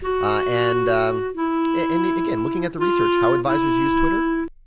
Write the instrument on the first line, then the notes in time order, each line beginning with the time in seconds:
clarinet
0.02 F#4
1.34 E4
2.78 F4
3.44 E4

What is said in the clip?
Uh, and um, and again, looking at the research, how advisors use Twitter,